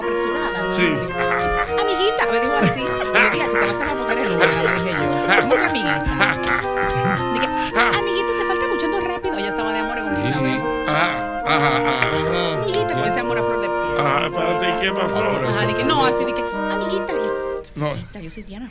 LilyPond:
<<
  \new Staff \with { instrumentName = "flute" } { \time 4/4 \tempo 4 = 109 cis''4 dis''4 f''4 fis''4 | f''4 dis''4 d''4 dis''4~ | dis''4 f''4 g''4 gis''4 | g''4 a''4 ais''2~ |
ais''8. g''2. f''16~ | f''4.~ f''16 dis''4~ dis''16 f''4 | d''2 f''4 dis''4~ | dis''4 d''4 dis''4 c''4 | }
  \new Staff \with { instrumentName = "oboe" } { \time 4/4 ais'2 c''8 d''8 dis''4 | d''4 dis''8 b'8 ais'2~ | ais'2. c''8 d''8 | dis''2 d''2~ |
d''8. ais'2 c''4~ c''16~ | c''8. ais'2~ ais'16 c''4 | ais'2 c''4 ais'4 | c''4 ais'2. | }
  \new Staff \with { instrumentName = "clarinet" } { \time 4/4 f'4 fis'4 gis'4 ais'4~ | ais'8 gis'8 fis'4 f'4 g'4~ | g'4 f'4 dis'4. f'8 | g'4 f'8 dis'8 f'2~ |
f'8. dis'2.~ dis'16~ | dis'8. d'4 g'4~ g'16 f'4~ | f'2. g'4 | f'2 dis'8 f'8 g'4 | }
  \new Staff \with { instrumentName = "bassoon" } { \time 4/4 ais8 gis8 fis4 f4 dis4 | ais4 b8 gis8 ais4 dis4~ | dis4 d'4 dis'8 d'8 c'4 | b4 c'4 ais2~ |
ais8. dis4 dis'8 d'8 c'8 ais8 gis16~ | gis8. ais4 dis4 a4~ a16 | ais2 a4 g4 | a4 ais4 g4 dis4 | }
>>